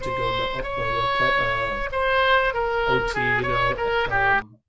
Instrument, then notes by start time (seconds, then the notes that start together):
oboe
0.00 C5
0.63 C#5
1.91 C5
2.53 A#4
3.14 G#4
3.42 C#5
3.76 A#4
4.10 G4